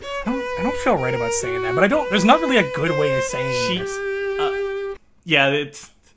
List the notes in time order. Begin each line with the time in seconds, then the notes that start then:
0.02 C#5
0.24 B4
0.96 A#4
1.42 F#4
1.90 B4
2.84 C5
3.28 B4
3.77 G4